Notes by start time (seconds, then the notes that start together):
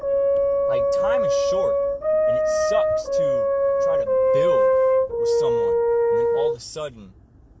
0.00 C#5
2.01 D#5
3.04 C#5
4.06 C5
5.09 A#4